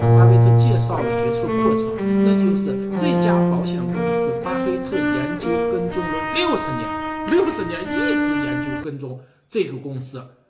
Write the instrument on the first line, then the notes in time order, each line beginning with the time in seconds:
double bass
0.00 A#2
0.99 A#3
1.48 A3
1.97 G3
2.95 F3
3.94 A#3
4.43 C4
4.92 D4
5.41 A#3
5.90 D#4
7.85 D4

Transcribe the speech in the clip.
巴菲特介绍了决策过程，那就是这家保险公司，巴菲特研究跟踪了六十年，六十年一直研究跟踪这个公司，